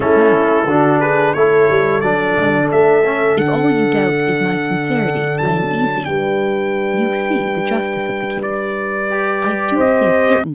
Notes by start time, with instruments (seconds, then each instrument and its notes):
0.00 tuba A3, trombone C#4, horn E4, trumpet A4
0.65 tuba D3, trombone D4, horn F#4
1.00 horn G#4, trumpet B4
1.33 tuba A3, trombone E4, horn A4, trumpet C#5
1.70 tuba G3
2.00 tuba F#3, trombone D4, trumpet D5
2.36 tuba D3
2.71 tuba A3, trumpet E5
3.04 trombone C#4
3.37 tuba D3, trombone D4, trumpet F#5
5.38 tuba F#3, trumpet A5
6.04 tuba G3, horn B4, trumpet G5
8.42 trumpet D5
9.09 trombone G4
9.74 tuba C4, horn C5, trumpet D#5